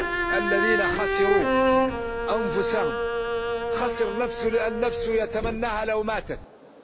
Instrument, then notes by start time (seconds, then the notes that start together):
cello
0.00 F4
0.96 G4
1.42 C4
1.89 A#3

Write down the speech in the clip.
الذين خسروا أنفسهم خسر نفسه لأن نفسه يتمناها لو ماتت